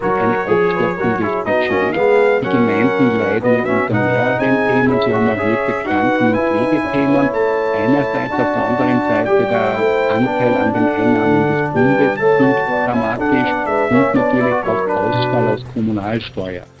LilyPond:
<<
  \new Staff \with { instrumentName = "trumpet" } { \time 4/4 \tempo 4 = 123 cis''2. dis''4 | f''4 fis''2 dis''8 e''8 | fis''4 gis''4 e''2 | fis''4 gis''2 a''4~ |
a''2. g''4~ | g''2 fis''2 | g''4 a''4. gis''8 fis''4 | e''4 d''4 cis''8 b'4. | }
  \new Staff \with { instrumentName = "horn" } { \time 4/4 ais'4 gis'8 b'8 ais'8 gis'8 fis'4 | gis'4 ais'2 fis'4 | b'4 gis'2 cis''4 | b'2 cis''2~ |
cis''4 d''2. | c''4 b'4 a'2 | b'4 cis''4 d''8 e''8 a'8 d''8 | b'8 cis''4 b'8 ais'4 fis'4 | }
  \new Staff \with { instrumentName = "trombone" } { \time 4/4 fis'4 gis'4 fis'8 e'8 dis'8 cis'8 | b4 cis'2 b8 cis'8 | dis'2 e'8 fis'8 gis'4 | fis'4 e'2.~ |
e'4 fis'2 g'8 fis'8 | e'4 d'2.~ | d'4 a'8 fis'4 e'8 d'4~ | d'8 cis'8 d'8 e'16 fis'16 e'8 d'4. | }
  \new Staff \with { instrumentName = "tuba" } { \time 4/4 fis4 f4 fis4 b8 ais8 | gis4 fis2 b4 | b,4 c'4 cis'2 | dis'4 e'8 dis'8 cis'8 b8 a4~ |
a4 d'8 cis'8 d'4 g4 | a4 b8 c'8 d'4 d4 | g4 a4 b8 cis'8 d'8 b8 | gis8 ais8 b4 fis4 b,4 | }
>>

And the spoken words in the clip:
eine Aufstockung des Budgets? Die Gemeinden leiden ja unter mehreren Themen. Sie haben erhöhte Kranken- und Pflegethemen. Einerseits, auf der anderen Seite der Anteil an den Einnahmen des Bundes sinkt dramatisch und natürlich auch Ausfall aus Kommunalsteuer